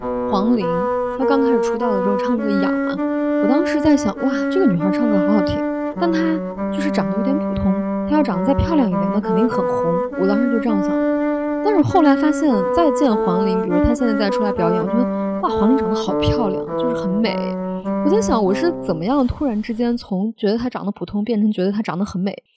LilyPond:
\new Staff \with { instrumentName = "bassoon" } { \time 4/4 \tempo 4 = 101 b,4 b4 ais4 b4 | cis'4 d'2 cis'4 | d'2 fis4 g4~ | g2 fis4 g8 a8 |
b4 cis'4 d'2 | cis'4 b4 a4 d'8 cis'8 | b8 a8 g4 a4 d4 | e4 fis4 g4 c4 | }